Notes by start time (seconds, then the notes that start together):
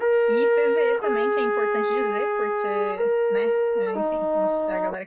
0.00 A#4
1.01 G#4
2.97 A#4
3.94 D#4